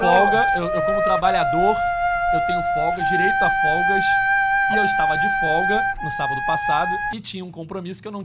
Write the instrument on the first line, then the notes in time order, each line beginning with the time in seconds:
flute
0.00 G5
0.61 D#5
1.22 F5
2.97 G5
5.97 G#5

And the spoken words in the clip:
folga, eu, eu como trabalhador, eu tenho folga, direito a folgas, e eu estava de folga no sábado passado e tinha um compromisso que eu não